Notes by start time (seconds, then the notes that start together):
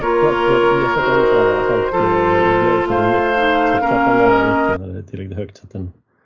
0.00 A#3 F4 A#4 C#5
0.96 D#3 F#4 C5
1.91 F3 F4 A4
2.85 A3 C5 F5
3.35 D#4
3.80 A#3 C#4 A#4
4.29 D#5